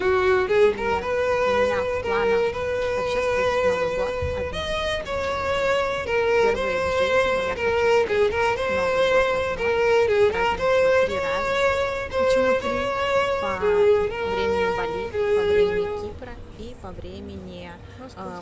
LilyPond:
\new Staff \with { instrumentName = "violin" } { \time 4/4 \tempo 4 = 119 fis'4 gis'8 ais'8 b'2 | ais'4 b'2.~ | b'4 dis''4 cis''2 | ais'4 c''2 ais'4 |
gis'8 ais'8 c''2 ais'4 | gis'8 ais'8 c''4 cis''2 | c''4 cis''2 gis'4 | ais'2 gis'2 | }